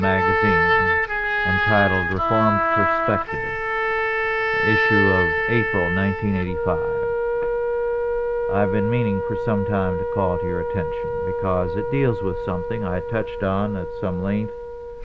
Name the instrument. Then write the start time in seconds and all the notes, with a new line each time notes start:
oboe
0.00 A4
1.07 G#4
2.17 E4
3.27 A4
6.45 A#4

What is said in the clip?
magazine entitled Reformed Perspective, issue of April 1985. I've been meaning for some time to call to your attention because it deals with something I touched on at some length